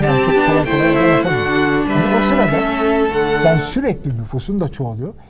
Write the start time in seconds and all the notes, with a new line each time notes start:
0.00 C4 G4 A5
0.34 B3 D4
0.64 A3 E4 C5 G5
0.95 E5
1.23 D3 D4 F#4 F#5
1.85 G3 B4 E5
2.48 A3 C#4 A4
3.09 D3 A3 F#5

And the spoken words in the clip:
Yani çok kolay kolay adam atamıyor. Ama o sırada sen sürekli nüfusun da çoğalıyor.